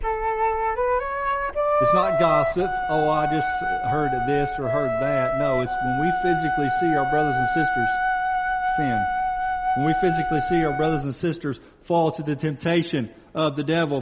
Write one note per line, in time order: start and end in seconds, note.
0.02 0.75 A4
0.75 0.99 B4
0.99 1.51 C#5
1.54 2.02 D5
2.02 2.53 E5
2.58 4.61 F#5
4.61 5.63 E5
5.64 11.02 F#5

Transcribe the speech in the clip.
It's not gossip. Oh, I just heard this or heard that. No, it's when we physically see our brothers and sisters sin. When we physically see our brothers and sisters fall to the temptation of the devil,